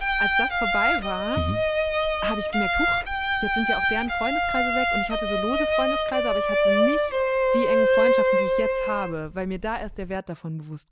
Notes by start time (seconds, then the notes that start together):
0.00 G5
0.50 F5
1.02 D#5
2.52 F5
3.05 G5
4.08 F5
5.09 D#5
6.12 D5
7.10 C5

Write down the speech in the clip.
als das vorbei war, Mhm. habe ich gemerkt, huch, jetzt sind ja auch deren Freundeskreise weg und ich hatte so lose Freundeskreise, aber ich hatte nicht die engen Freundschaften, die ich jetzt habe, weil mir da erst der Wert davon bewusst